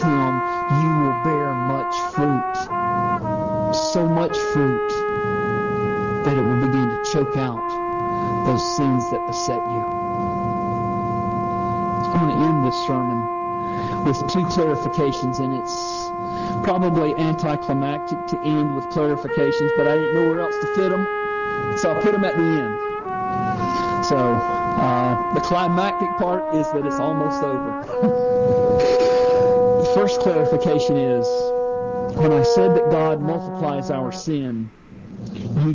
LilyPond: \new Staff \with { instrumentName = "trombone" } { \time 4/4 \tempo 4 = 56 f'2 fis'8 f'8 dis'4 | gis'2. f'4~ | f'1~ | f'1~ |
f'2 ais'4 gis'4~ | gis'4. fis'8 f'2~ | f'8 dis'8 cis'4 b2~ | b2 ais4 fis4 | }